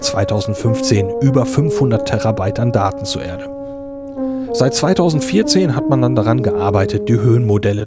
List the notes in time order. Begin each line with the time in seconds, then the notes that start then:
0.00 C#4
0.65 C4
0.95 A#3
1.26 C4
1.58 G#3
1.93 C#4
4.15 C4
4.47 A#3
5.12 C4
5.42 D4
5.76 D#4
6.37 G#3